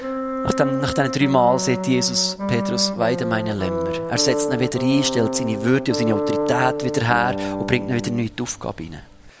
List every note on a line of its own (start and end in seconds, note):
0.00 1.18 C4
1.19 2.36 F#3
2.37 2.96 G3
2.96 3.55 F3
3.57 4.12 E3
4.12 4.71 D3
4.72 5.86 C3
5.86 7.04 D3
7.07 8.25 G2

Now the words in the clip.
nach, dem, nach diesen drei Mal, sagt Jesus Petrus, weide meine Lämmer. Er setzt ihn wieder ein, stellt seine Würde und seine Autorität wieder her und bringt ihn wieder in die Aufgabe hinein.